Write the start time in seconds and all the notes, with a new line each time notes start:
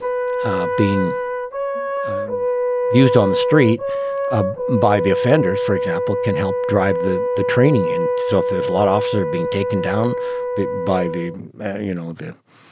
0.00 B4
1.51 C#5
2.28 B4
3.78 C#5
4.56 B4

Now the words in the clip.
uh, being um, used on the street uh, by the offenders, for example, can help drive the, the training. And so, if there's a lot of officers being taken down by the uh, you know the